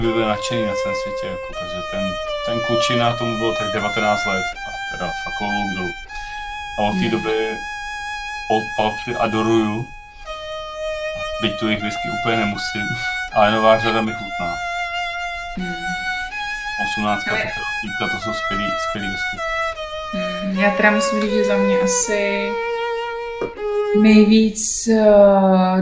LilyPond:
\new Staff \with { instrumentName = "violin" } { \time 4/4 \tempo 4 = 79 c''2 dis''4 d''4 | dis''4 f''4 g''2 | gis''1~ | gis''4. dis''2 f''8~ |
f''8 fis''4 gis''4 f''4.~ | f''8 fis''4 gis''4 fis''8 gis''8 fis''8 | e''4 fis''8 e''8 dis''4 cis''4 | b'4 ais'2 gis'4 | }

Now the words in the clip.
by byli nadšení na celém světě, jako, protože ten, ten klučina, tomu bylo tak 19 let a teda fakt klobouk dolů. A od té Hmm. doby Old Palty adoruju, byť tu jejich whisky úplně nemusím, ale nová řada mi chutná. Hmm. 18 a Ale- 25, to jsou skvělý, skvělý whisky. Hmm. Já teda musím říct, že za mě asi nejvíc, eh,